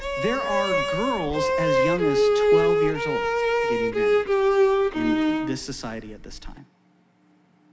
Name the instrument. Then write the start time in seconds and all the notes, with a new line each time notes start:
violin
0.00 C#5
1.33 C5
1.98 G#4
2.94 A#4
3.93 G#4
4.26 G4
4.93 D#4